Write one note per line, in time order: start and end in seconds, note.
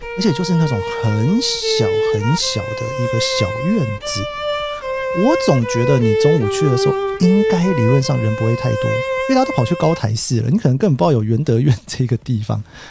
0.01 1.61 A#4
1.61 2.19 A4
2.19 2.39 A#4
2.40 4.00 C5
4.01 4.81 D5
4.81 5.61 C5
5.62 6.00 B4
6.00 6.40 A4
6.40 7.20 G4
7.20 7.60 A4
7.61 8.01 B4
8.01 10.00 C5